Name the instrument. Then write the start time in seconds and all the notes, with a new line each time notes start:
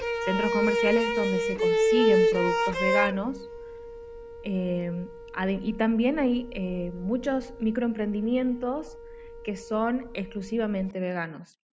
violin
0.00 A#4
1.58 A4
2.33 A#4
2.73 C5
3.11 A#4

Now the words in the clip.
centros comerciales donde se consiguen productos veganos Em, y también hay eh, muchos microemprendimientos que son exclusivamente veganos.